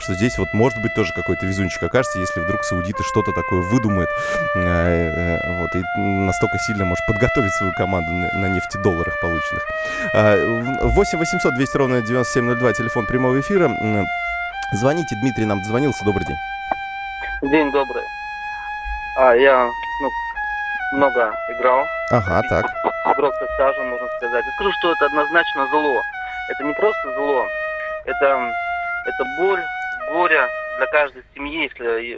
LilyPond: \new Staff \with { instrumentName = "trumpet" } { \time 4/4 \tempo 4 = 62 e''2 d''4 c''4 | d''4 e''4 f''4 e''4 | f''4 d''4 dis''4 f''4 | d''2 f''4 g''4~ |
g''2 gis''2 | ais''4 gis''8 fis''8 e''4 fis''8 e''8 | dis''4 gis''2 fis''8 e''8 | dis''4 f''4 fis''4 dis''4 | }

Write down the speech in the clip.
что здесь вот может быть тоже какой-то везунчик окажется, если вдруг саудиты что-то такое выдумают, э, э, вот, и настолько сильно может подготовить свою команду на нефтедолларах полученных. 8 800 200 ровно 9702, телефон прямого эфира. Звоните, Дмитрий нам дозвонился, добрый день. День добрый. А, я, ну, много играл. Ага, так. Игрок со стажем, можно сказать. Я скажу, что это однозначно зло. Это не просто зло, это, это боль, горе для каждой семьи, если